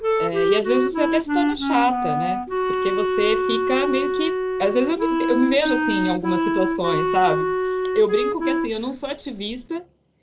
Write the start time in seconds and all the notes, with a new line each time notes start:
0.00 A4
0.32 G4
0.62 F#4
0.91 E4
1.25 D4
1.57 C#4
1.87 B3
2.47 F#4
4.96 E4
5.58 D#4
6.20 E4
6.80 F#4
8.05 G#4
8.36 E4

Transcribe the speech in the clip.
É, e às vezes você até se torna chata, né? Porque você fica meio que. Às vezes eu me, eu me vejo assim em algumas situações, sabe? Eu brinco que assim, eu não sou ativista,